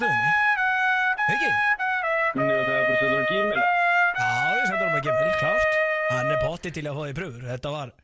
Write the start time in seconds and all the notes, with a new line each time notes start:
0.00 G#5
0.56 F#5
1.17 G#5
1.78 F#5
2.03 E5
2.37 D#5
3.54 F5
4.14 F#5
4.71 E5
5.05 D#5